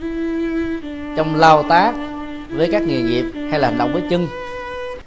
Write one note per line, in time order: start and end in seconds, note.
0.00 0.81 E4
0.81 2.48 D4
2.49 3.33 E4
3.33 4.13 D4
4.13 4.97 B4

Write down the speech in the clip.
trong lao tác với các nghề nghiệp hay là hành động với chân.